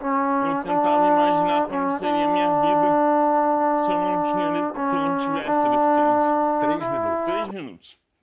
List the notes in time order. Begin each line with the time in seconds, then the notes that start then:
0.00 C#4
0.65 D4
1.69 C#4
2.01 D4
4.75 C#4
5.46 D4
6.79 E4